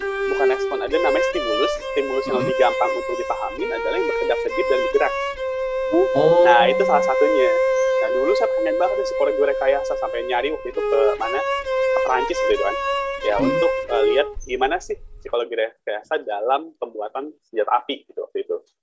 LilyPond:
\new Staff \with { instrumentName = "violin" } { \time 4/4 \tempo 4 = 134 g'2 c''4 d''4 | c''1 | ais'2 c''4 cis''4 | c''1~ |
c''1~ | c''1 | gis'4 cis''4 c''4 ais'8 c''8 | cis''4. c''16 ais'16 c''4 gis'4 | }